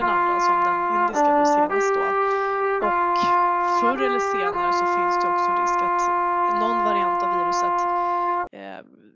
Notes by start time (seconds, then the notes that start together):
0.01 F4
1.13 D4
1.69 G4
2.81 F4
3.95 G4
4.53 F4